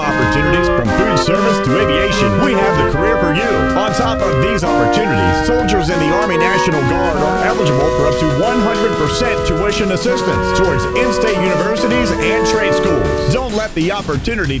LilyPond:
<<
  \new Staff \with { instrumentName = "flute" } { \time 4/4 \tempo 4 = 143 c''4. d''8 dis''4 d''4 | dis''4 d''4 c''4 d''4 | dis''2. f''4 | g''4 fis''4 gis''4 ais''4 |
gis''4 fis''4 dis''2 | e''1 | cis''2 d''2~ | d''4 cis''4 d''2 | }
  \new Staff \with { instrumentName = "oboe" } { \time 4/4 gis'2 g'8 a'8 b'4 | c''4. b'8 a'4 g'4~ | g'2 c''4 ais'4~ | ais'2 cis''2~ |
cis''8 b'8 ais'4 b'2~ | b'1 | ais'2 b'4 a'4 | b'4 a'2. | }
  \new Staff \with { instrumentName = "clarinet" } { \time 4/4 dis'4 f'4 dis'8 f'8 g'4~ | g'4 gis'8 g'4 f'8 dis'8 d'8 | c'2 g'4 f'4 | dis'2 f'4 fis'4 |
f'4 fis'2. | gis'1 | fis'1 | e'2 fis'2 | }
  \new Staff \with { instrumentName = "bassoon" } { \time 4/4 gis4 f4 c4 g4 | c'4 g4 a4 b4 | c'2. d'4 | dis'2 cis'8 b8 ais8 b8 |
cis'4 fis4 b2 | e1 | fis2 b4 fis4 | gis4 a4 d2 | }
>>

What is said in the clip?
opportunities from food service to aviation, we have the career for you. On top of these opportunities, soldiers in the Army National Guard are eligible for up to 100% tuition assistance towards in state universities and trade schools. Don't let the opportunity